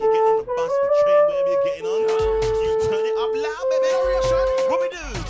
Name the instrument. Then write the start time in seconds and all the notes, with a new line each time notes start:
horn
0.00 A4
0.47 B4
0.67 C#5
0.88 D5
1.31 C#5
1.80 A4
3.58 C5